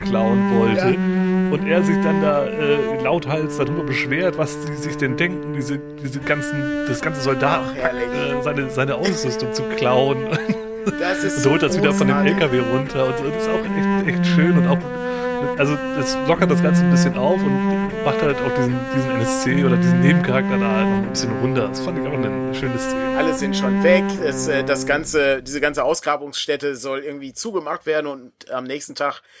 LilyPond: \new Staff \with { instrumentName = "cello" } { \time 4/4 \tempo 4 = 77 g4 fis4 g4 a4 | d1 | d'4 c'4 b4 a4~ | a2 d'4 g4 |
c'8 ais8 a8 g8 f4 b4 | c'4 f4 g4 a8 b8 | c'4 f4 g4 c4~ | c4 c'4 g4 c4 | }